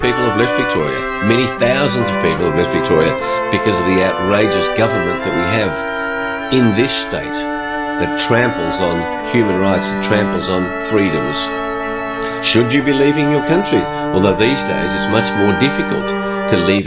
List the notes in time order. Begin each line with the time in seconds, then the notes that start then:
0.00 D4 F#4 A4 D5
0.39 B4
0.79 C4 G4 C5 E5
1.57 G3 B4 D5
1.99 F4
2.39 C3 E4 G4 C5
3.18 A3 F4 A4
3.97 B3 D5
4.39 G4
4.79 C4 E4 E5
5.19 A4 F5
5.60 C#4 A#4 G5
6.40 A4
7.20 D4 F#5
8.39 C#4
8.79 B3 B4
9.20 A3
9.60 G3 E5
10.38 A3 C#4 A4
12.81 D4 F#5
13.59 D3
14.36 G3 A#4 G5
16.00 G4 D5